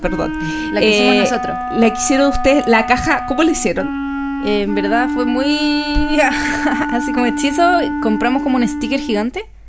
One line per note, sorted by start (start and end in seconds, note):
0.00 0.92 D#4
0.94 3.71 B3
3.72 4.64 C#4
4.64 9.25 D4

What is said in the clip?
perdón. La que hicimos nosotros. La que hicieron ustedes, la caja, ¿cómo la hicieron? Eh, en verdad fue muy así como hechizo. Compramos como un sticker gigante